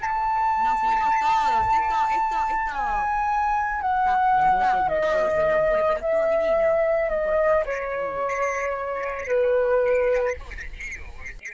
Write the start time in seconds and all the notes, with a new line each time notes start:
0.00 A5
2.72 G#5
3.81 F#5
4.88 D#5
6.00 E5
7.09 D#5
7.65 C#5
9.27 B4